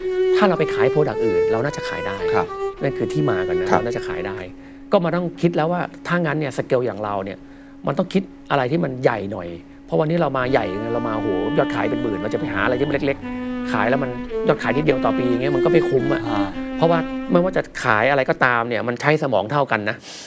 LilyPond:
\new Staff \with { instrumentName = "viola" } { \time 4/4 \tempo 4 = 109 fis'4 g'4 a'4 b'4 | a'8 g'8 fis'2. | cis'1~ | cis'1~ |
cis'2. d'4~ | d'1 | b2 a8 b8 c'4 | f'4 e'8 d'8 c'2 | }